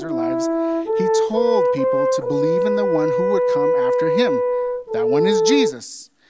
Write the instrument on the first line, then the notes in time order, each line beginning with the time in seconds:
horn
0.00 E4
0.85 A4
1.33 B4
1.76 C5
2.22 B4
4.87 A4